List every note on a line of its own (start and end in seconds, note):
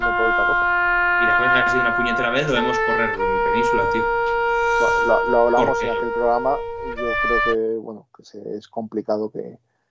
0.00 2.50 F4
2.55 3.18 A4
3.18 6.96 A#4
6.96 7.55 D5